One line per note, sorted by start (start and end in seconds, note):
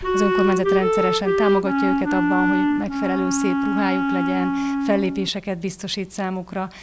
0.02 0.62 F#4
0.62 0.81 G4
0.81 1.21 A4
1.22 1.63 G4
1.63 2.03 C#4
2.03 2.85 D4
2.86 5.29 C#4